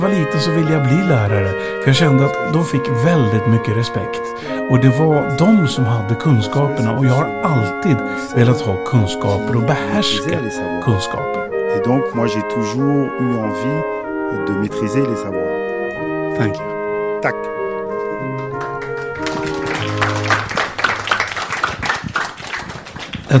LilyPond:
<<
  \new Staff \with { instrumentName = "trumpet" } { \time 4/4 \tempo 4 = 94 dis''4 f''4 dis''4 f''4 | cis''2. dis''4 | f''4 fis''2 f''4~ | f''4 fis''2 f''8 cis''8 |
gis''4. f''8 dis''8 cis''8 c''4 | cis''4 c''4 ais'4 gis'4 | dis''2 c''4 cis''4 | c''4 ais'2 gis'4 | }
  \new Staff \with { instrumentName = "horn" } { \time 4/4 c''4 cis''2 c''4 | ais'2. gis'4~ | gis'4 ais'4 gis'2~ | gis'4 ais'4 gis'2~ |
gis'4 cis''8 c''8 ais'4 gis'4~ | gis'8 g'8 gis'4 g'4 dis'4~ | dis'8 f'8 g'4 gis'4 ais'4~ | ais'8 gis'4. g'4 dis'4 | }
  \new Staff \with { instrumentName = "trombone" } { \time 4/4 gis'2 ais'4 f'4~ | f'2. dis'4 | cis'2 dis'4 cis'4~ | cis'2 dis'4 cis'4~ |
cis'8 dis'8 f'4 ais4 dis'4 | cis'4 dis'4. cis'8 c'4 | ais4 dis'2.~ | dis'4 f'8 ais8 dis'8 cis'8 c'4 | }
  \new Staff \with { instrumentName = "tuba" } { \time 4/4 gis4 cis'4 g4 a4 | ais2. c'4 | cis'4 ais4 c'4 cis'4~ | cis'8 c'8 ais4 c'4 cis'4~ |
cis'8 c'8 ais8 gis8 g4 gis4 | ais4 c'8 cis'8 dis'8 dis8 gis4 | g4 dis4 gis4. g8 | gis8 c8 cis4 dis4 gis,4 | }
>>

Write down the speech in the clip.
var liten så ville jag bli lärare för jag kände att de fick väldigt mycket respekt. Och det var de som hade kunskaperna och jag har alltid velat ha kunskaper och behärska kunskaper. Et donc moi j'ai toujours eu envie de maîtriser les savoirs. Thank you. Tack. Ja,